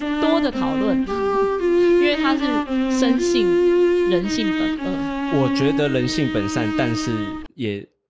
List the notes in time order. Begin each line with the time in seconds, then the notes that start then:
0.00 D4
0.52 C4
1.07 G4
1.59 F4
2.11 D#4
2.39 D4
2.65 C4
3.17 F4
4.23 D#4
4.77 C#4
5.83 D#4